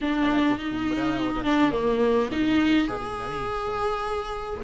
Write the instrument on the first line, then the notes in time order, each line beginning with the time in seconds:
viola
0.01 D4
0.58 D#4
1.43 D4
1.71 A#3
2.31 D#4
2.87 G#4